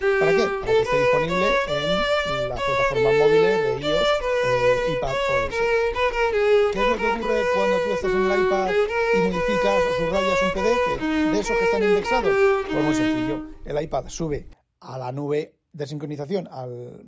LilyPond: \new Staff \with { instrumentName = "violin" } { \time 4/4 \tempo 4 = 142 g'4. a'8 b'4 cis''4 | d''2 cis''4 a'4~ | a'4 d''4 b'2 | cis''4 ais'4 b'8 ais'8 gis'4 |
b'8 ais'8 b'2 fis'4~ | fis'8 gis'8 ais'4 b'2 | cis''4 b'4 dis'4 ais'4 | gis'8 ais'8 g'4 dis'2 | }